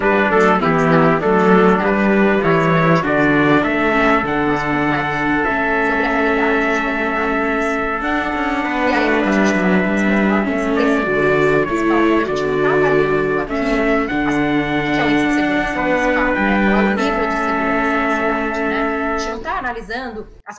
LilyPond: <<
  \new Staff \with { instrumentName = "trumpet" } { \time 4/4 \tempo 4 = 99 b'8 a'8 g'4 a'4 b'4 | cis''4 d''4 e''4 fis''4~ | fis''4 e''2.~ | e''4~ e''16 fis''2 e''8.~ |
e''4.~ e''16 d''4. cis''8.~ | cis''16 d''2 e''4 fis''8.~ | fis''2. g''4 | e''1 | }
  \new Staff \with { instrumentName = "trumpet" } { \time 4/4 d'4 e'4 d'2 | e'4 fis'4 a'2~ | a'1~ | a'2~ a'16 b'4.~ b'16~ |
b'4~ b'16 a'2~ a'8.~ | a'1~ | a'2 b'2 | a'1 | }
  \new Staff \with { instrumentName = "viola" } { \time 4/4 g8 a8 b4 a4 g4~ | g4 d'4. cis'8 d'4~ | d'4 cis'2.~ | cis'4~ cis'16 d'2~ d'8.~ |
d'4~ d'16 cis'4 fis'4 e'8.~ | e'16 fis'2 cis'4 d'8.~ | d'1 | cis'1 | }
  \new Staff \with { instrumentName = "cello" } { \time 4/4 g8 fis8 e4 fis4 g4 | e4 d4 a4 d4~ | d4 a2.~ | a4~ a16 d'8 cis'8 b8 a8 g8 fis16~ |
fis16 g4 a4 d4 a8.~ | a16 d2 a4 d8.~ | d4~ d16 d'8. b4 g4 | a1 | }
>>